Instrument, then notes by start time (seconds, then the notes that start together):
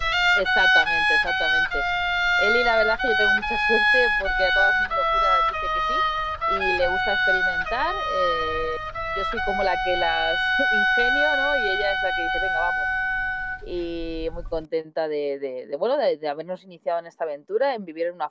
oboe
0.00 F5
0.44 F#5
0.85 G#5
1.26 F#5
1.70 F5
2.98 F#5
3.41 G#5
4.24 F#5
4.89 E5
5.52 D#5
6.40 E5
6.59 G#5
6.80 F#5
7.65 D#5
8.94 E5
9.36 F#5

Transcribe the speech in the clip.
Exactamente, exactamente. Eli, la verdad es que yo tengo mucha suerte porque a todas mis locuras dice que sí y le gusta experimentar. Eh, yo soy como la que las ingenio, ¿no? Y ella es la que dice, venga, vamos. Y muy contenta de, bueno, de, habernos iniciado en esta aventura, en vivir en una